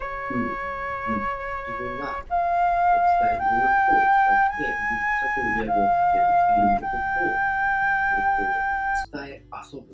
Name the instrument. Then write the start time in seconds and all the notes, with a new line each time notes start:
flute
0.00 C#5
2.29 F5
3.39 G5
4.49 G#5
5.67 F5
6.81 G5